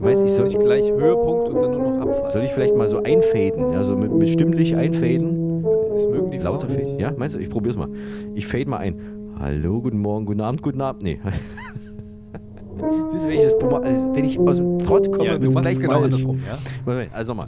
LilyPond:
\new Staff \with { instrumentName = "tuba" } { \time 4/4 \tempo 4 = 117 g4 gis4 ais4 b8 c'8 | cis'4 gis4 a4 b4 | e2. a8 gis8 | fis4 cis4 gis2~ |
gis1~ | gis1~ | gis4 dis'4 a8 b8 c'4 | f4 g4 c2 | }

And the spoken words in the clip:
Du meinst, kommen. ich soll- nicht gleich Höhepunkt und dann nur noch abfallen. soll ich vielleicht mal so einfaden? Ja, so mit, mit stimmlich Das- einfaden? Das mögen die Lauter nicht. Ja, meinst du? Ich probier's mal. Ich fade mal ein. Hallo, guten Morgen, guten Abend, guten Abend. Nee. Siehst du, wenn ich, das, also wenn ich aus dem Trott komme, Ja, du wird's gleich es genau falsch. andersrum, ja? Moment, also Du mal.